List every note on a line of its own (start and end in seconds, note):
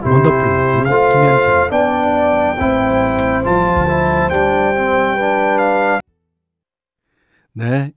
0.00 0.88 C3
0.00 0.87 E4
0.00 0.86 G4
0.00 0.84 C5
0.84 1.70 A3
0.84 1.70 C5
0.84 1.70 F5
0.91 1.69 F4
1.69 2.56 B3
1.69 2.55 D4
1.69 2.56 D5
1.69 3.43 G5
2.57 3.44 C4
2.57 3.43 E4
2.57 5.14 C5
3.43 4.30 F3
3.43 3.86 F4
3.43 4.29 A5
3.87 4.30 E4
4.29 6.00 G3
4.29 4.74 D4
4.29 5.58 G5
4.74 5.17 C4
5.14 6.00 D4
5.14 5.99 B4
5.58 6.00 F5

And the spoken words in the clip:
원더풀 라디오 김현철입니다. 네,